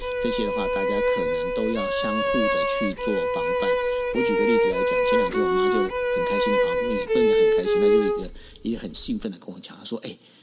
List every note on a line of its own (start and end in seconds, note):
0.00 1.75 B4
1.75 2.92 C#5
2.97 4.13 B4
4.13 4.72 A#4
4.72 5.31 B4
5.33 5.89 F#4
5.89 7.06 B4
7.07 7.64 A4
7.64 8.22 G#4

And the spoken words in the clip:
这些的话，大家可能都要相互的去做防范。我举个例子来讲，前两天我妈就很开心的跑，也不能讲很开心，那就是一个也很兴奋的跟我讲，她说：“哎，